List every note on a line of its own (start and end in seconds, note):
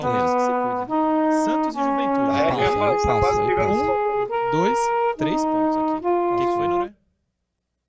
0.01 0.86 B3
0.87 1.71 D#4
1.71 2.55 C#4
2.55 4.27 G#4
4.29 5.14 A#4
5.15 6.00 D#4
6.00 6.85 F4